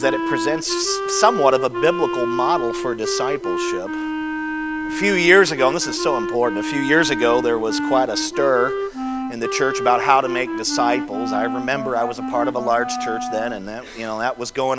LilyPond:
\new Staff \with { instrumentName = "clarinet" } { \time 4/4 \tempo 4 = 141 e'4. f'8 g'2 | f'2. g'4 | f'4 dis'2.~ | dis'4 f'8 dis'8 f'4 dis'4~ |
dis'2 d'4 dis'8 f'8 | g'4 c'4 g'2 | f'8 e'8 d'4 c'4. a8 | b8 c'8 d'8 a8 b2 | }